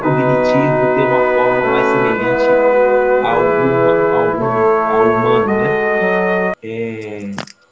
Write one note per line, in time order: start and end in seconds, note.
0.00 1.07 B2
0.00 1.64 D#4
0.00 2.18 F#4
0.00 4.38 B4
1.07 1.61 B3
1.62 2.16 A3
1.62 2.18 C#4
2.16 3.25 G#3
2.16 3.27 B3
2.16 2.72 E4
2.72 3.26 F#4
3.26 4.39 E3
3.26 5.45 E4
3.26 4.35 G#4
4.36 5.47 A3
4.36 6.54 A4
4.36 5.47 C#5
5.45 6.00 G#3
5.45 6.54 F#4
5.45 6.54 D#5
6.00 6.54 F#3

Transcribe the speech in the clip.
cognitivo ter uma forma mais semelhante a alguma a algum ao humano, né? É,